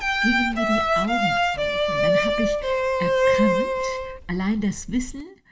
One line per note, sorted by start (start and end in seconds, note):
0.00 0.52 G5
0.56 1.07 E5
1.07 1.57 F5
1.57 2.61 D5
2.61 4.18 C5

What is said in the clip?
gingen mir die Augen auf. Und dann habe ich erkannt, allein das Wissen,